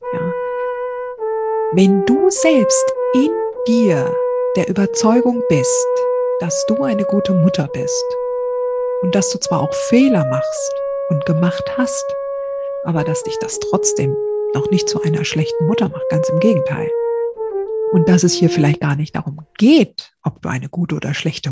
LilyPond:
\new Staff \with { instrumentName = "horn" } { \time 4/4 \tempo 4 = 102 b'2 a'4 g'4 | c''4 b'8 a'8 b'2 | ais'4 b'2 cis''4~ | cis''4 b'2. |
cis''4 dis''4 cis''2~ | cis''2 b'8 a'8 gis'4~ | gis'2 ais'4 c''4~ | c''8 ais'4 a'16 g'16 a'4 f'4 | }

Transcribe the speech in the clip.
ja. Wenn du selbst in dir der Überzeugung bist, dass du eine gute Mutter bist und dass du zwar auch Fehler machst und gemacht hast, aber dass dich das trotzdem noch nicht zu einer schlechten Mutter macht, ganz im Gegenteil. Und dass es hier vielleicht gar nicht darum geht, ob du eine gute oder schlechte